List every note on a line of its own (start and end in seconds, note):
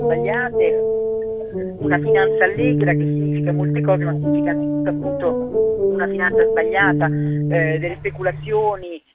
0.00 0.51 A#3
0.51 1.52 A3
1.52 1.78 F#3
1.81 2.04 D3
2.04 2.55 A3
2.56 4.23 D3
4.23 5.00 D4
5.02 5.24 C#4
5.24 5.50 B3
5.52 5.77 A3
5.78 6.29 G3
6.30 6.79 A3
6.79 7.82 D3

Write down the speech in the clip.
sbagliate, una finanza allegra che significa molte cose, ma significa anzitutto appunto una finanza sbagliata, eh, delle speculazioni,